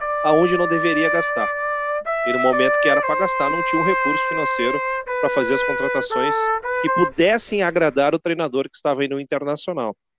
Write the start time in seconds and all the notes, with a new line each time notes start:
0.00 D5
2.05 E5
2.52 D5
3.03 C5
5.06 B4
6.10 A4
6.63 B4
6.86 C5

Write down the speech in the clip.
aonde não deveria gastar. E no momento que era para gastar, não tinha um recurso financeiro para fazer as contratações que pudessem agradar o treinador que estava aí no Internacional.